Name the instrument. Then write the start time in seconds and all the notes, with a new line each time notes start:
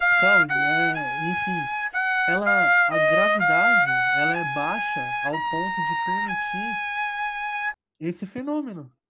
trumpet
0.00 F5
0.48 F#5
0.94 G#5
1.92 F#5
2.45 F5
2.90 D#5
3.39 F5
3.86 F#5
4.34 G#5
5.32 A#5
6.27 G#5